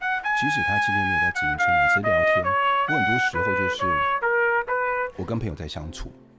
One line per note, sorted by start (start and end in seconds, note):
0.00 0.22 F#5
0.23 1.34 G#5
1.34 1.57 F#5
1.58 2.02 F5
2.03 2.43 D#5
2.43 2.87 C#5
2.87 3.32 F#5
3.33 3.78 B4
3.79 4.21 C#5
4.21 4.66 A#4
4.67 5.12 B4